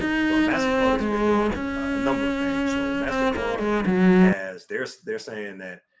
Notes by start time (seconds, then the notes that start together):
0.00 D#4
0.51 C4
0.99 G#3
1.55 C#4
3.08 C4
3.35 A#3
3.58 G#3
3.86 F#3